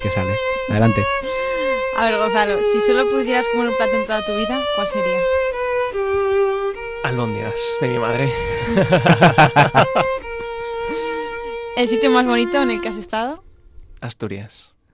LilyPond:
\new Staff \with { instrumentName = "violin" } { \time 4/4 \tempo 4 = 147 c''2 cis''4 c''4~ | c''4 ais'4 gis'2 | ais'4 c''4 dis''4 d''4 | c''4. b'4 g'4.~ |
g'8 ais'2.~ ais'8~ | ais'1 | c''4 ais'2.~ | ais'4 a'4 f'2 | }